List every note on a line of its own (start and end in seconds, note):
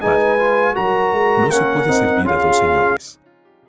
0.00 0.75 G#3
0.00 0.38 D#4
0.00 0.73 B4
0.00 0.75 G#5
0.38 0.74 F4
0.73 1.12 F#3
0.73 1.49 F#4
0.73 2.23 A#4
0.73 1.50 A#5
1.12 1.49 G#3
1.49 1.86 A#3
1.49 1.87 C#4
1.49 2.25 F#5
1.87 2.24 C4
1.87 2.24 D#4
2.24 2.97 C#4
2.24 2.97 F4
2.24 2.97 G#4
2.24 2.97 F5